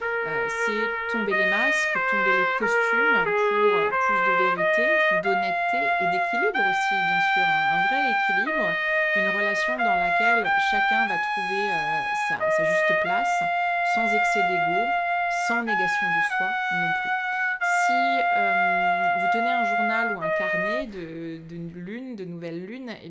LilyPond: \new Staff \with { instrumentName = "trumpet" } { \time 4/4 \tempo 4 = 92 ais'2 dis''4 c''4 | ais'4 gis'4 c''4 dis''4 | f''2 g''2~ | g''4 dis''2 f''4 |
g''4 gis''2 dis''4 | f''1 | gis''4 fis''2 f''4~ | f''2. dis''4 | }